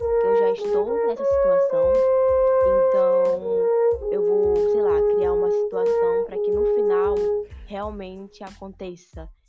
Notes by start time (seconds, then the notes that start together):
0.00 A#4
0.57 G#4
0.86 A#4
1.16 C#5
1.69 C5
3.41 A#4
4.01 G#4
5.72 A#4
6.32 G#4